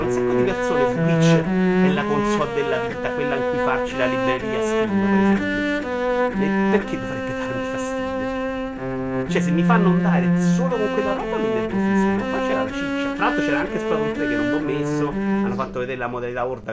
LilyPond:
\new Staff \with { instrumentName = "cello" } { \time 4/4 \tempo 4 = 123 b,4 b4 e4 fis4 | gis4 ais4 b2 | c'4 a4 g4 d'4 | b4 g4 c'2~ |
c'2 c4 f4~ | f2 c'4 a4 | g4 c'4 cis'4 d'4 | a4 d'4 d4 g4 | }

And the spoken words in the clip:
un sacco di persone, Switch è la console della vita, quella in cui farci la libreria Steam, per esempio. Ma perché dovrebbe darmi fastidio? Cioè, se mi fanno un direct solo con quella roba mi innervosisco. Ma qua c'era la ciccia. Tra l'altro c'era anche Splatoon 3 che non vi ho messo. Hanno fatto vedere la modalità Horda,